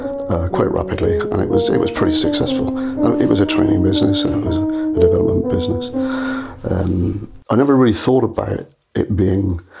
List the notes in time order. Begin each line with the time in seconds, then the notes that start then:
0.00 C#4
0.51 F#3
0.99 G#3
1.50 A#3
1.96 D#4
2.23 D4
2.46 C4
2.96 D4
3.45 D#4
3.94 D4
4.45 D#4
4.95 A3
5.43 B3
5.93 C4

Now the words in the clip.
uh, quite rapidly, and it was it was pretty successful. And it was a training business, and it was a development business. Um, I never really thought about it being